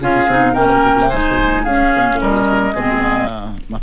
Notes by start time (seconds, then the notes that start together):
0.00 C#4 F4 G#4 F5
0.26 C4 D#4
0.52 A#3 C#4 A#4 G5
1.09 G#3 D#4 C5 G#5
1.63 C#4 G#4 F5
2.21 G3 A#4 D#5
2.74 G#3 C4 G#4